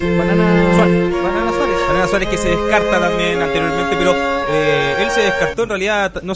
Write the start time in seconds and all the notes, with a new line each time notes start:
0.00 F3 F4 A4 C5
1.09 A#3 A#4 C#5
2.22 G#3 G#4 C5 D#5
3.32 C#4 C#5 F5
4.42 A#3 A#4 G5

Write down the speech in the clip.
Banana Suárez. Banana Suárez. Banana Suárez que se descarta también anteriormente, pero eh, él se descartó en realidad, no